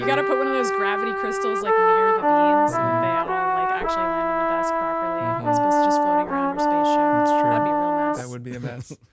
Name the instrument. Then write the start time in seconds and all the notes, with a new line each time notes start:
trombone
0.01 G4
1.65 A4
2.21 D4
2.71 E4
3.27 F#4
3.83 E4
5.44 D4
6.29 C#4
6.55 D4